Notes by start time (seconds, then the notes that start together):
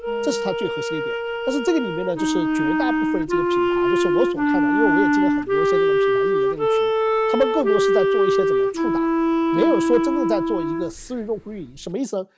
0.00 A#4
2.15 D#4
3.27 F4
4.35 D4
5.46 G4
6.57 A4
7.63 G4
8.73 E4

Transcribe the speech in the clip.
这是它最核心的一点。但是这个里面呢，就是绝大部分的这个品牌，就是我所看的，因为我也进了很多一些这种品牌运营的这种群，他们更多是在做一些怎么触达，没有说真正在做一个私域用户运营。什么意思呢？